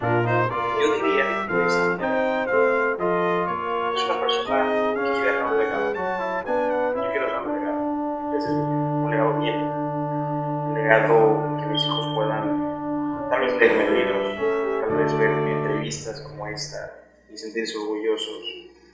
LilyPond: <<
  \new Staff \with { instrumentName = "trumpet" } { \time 4/4 \tempo 4 = 121 ais'8 c''8 d''4 e''4 f''4 | g''4 f''4 dis''4 cis''4~ | cis''4 dis''4 f''4 fis''4 | a''4 gis''8 fis''8 e''4 fis''4~ |
fis''1~ | fis''1~ | fis''1 | e''2 d''2 | }
  \new Staff \with { instrumentName = "horn" } { \time 4/4 f'4 ais'2 a'4 | c''2 a'4 ais'4~ | ais'4 gis'2 a'8 b'8 | cis''4 b'4. a'4.~ |
a'1~ | a'1~ | a'2. b'4~ | b'4 a'8 g'8 fis'2 | }
  \new Staff \with { instrumentName = "trombone" } { \time 4/4 d'8 dis'8 f'4 g'4 c'4 | dis'4 c'4 f'2 | fis'4 dis'4 cis'2 | fis'8 e'8 d'4 e'4 d'4~ |
d'1~ | d'1~ | d'1~ | d'4 cis'4 a2 | }
  \new Staff \with { instrumentName = "tuba" } { \time 4/4 ais,4 ais8 a8 g4 f4 | c'4 a4 f4 ais4~ | ais4 c'4 cis'4 a8 gis8 | fis4 b4 cis'4 d'4~ |
d'4 d2.~ | d1~ | d4 d'4. cis'8 b8 a8 | g4 a4 d2 | }
>>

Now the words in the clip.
yo diría de esa manera es una persona que quiere dejar un legado. Yo quiero dejar un legado. Ese es mi legado. Un legado bien. Un legado que mis hijos puedan tal vez leerme libros, tal vez ver entrevistas como esta y sentirse orgullosos